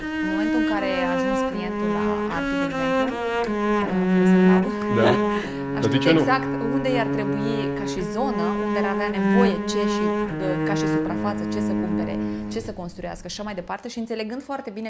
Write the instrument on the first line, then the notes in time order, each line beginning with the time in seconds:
cello
0.00 D#4
0.78 C4
1.52 G#3
2.34 C#4
2.71 C4
3.09 A#3
3.46 G#3
3.90 F#3
4.63 G#3
5.44 C#3
7.98 G#3
9.13 G3
9.51 G#3
10.29 D#3
11.07 G#2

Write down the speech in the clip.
În momentul în care a ajuns clientul la ARPI, de exemplu, Uh, fără să-l laud. Da. Aș ști exact nu? unde i-ar trebui ca și zonă, unde ar avea nevoie ce și uh, ca și suprafață, ce să cumpere, ce să construiască și așa mai departe și înțelegând foarte bine